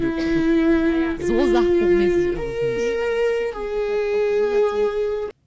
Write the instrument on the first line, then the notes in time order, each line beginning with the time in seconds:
viola
0.00 E4
1.21 F4
2.36 A#4
3.52 G#4